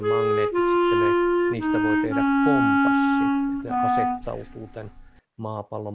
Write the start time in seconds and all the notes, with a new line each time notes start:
0.00 G#4
0.51 F4
1.57 D#4
2.07 C#4
3.67 B3